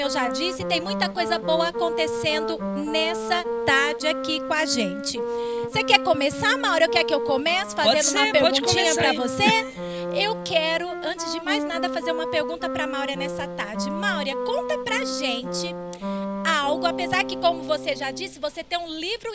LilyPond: \new Staff \with { instrumentName = "bassoon" } { \time 4/4 \tempo 4 = 105 c'4 f8 g8 a8 f8 ais4 | a8 g8 a4 ais4 c'4 | cis'4 ais4 c'4 cis'4 | ais4 gis4 cis'8 c'8 ais4 |
c'4 f2 f'8 e'8 | d'8 c'8 b4 c'4 f4 | g4 b4 c'4 f4 | g4 c2. | }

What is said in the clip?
eu já disse, tem muita coisa boa acontecendo nessa tarde aqui com a gente. Você quer começar, Maura? Quer que eu comece fazendo ser, uma perguntinha para você? Eu quero, antes de mais nada, fazer uma pergunta para a Maura nessa tarde. Maura, conta para gente algo, apesar que, como você já disse, você tem um livro